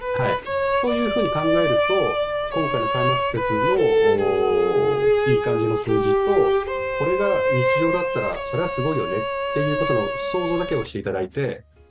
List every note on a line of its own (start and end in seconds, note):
0.00 0.42 B4
0.45 0.86 C#5
0.86 2.51 D5
2.51 3.34 C#5
3.36 3.77 B4
3.77 4.18 A4
4.18 5.84 G#4
5.87 6.67 G4
6.67 8.33 C5
8.35 10.85 C#5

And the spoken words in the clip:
はい。というふうに考えると、今回の開幕節のいい感じの数字と、これが日常だったら、それはすごいよねっていうことの想像だけをしていただいて、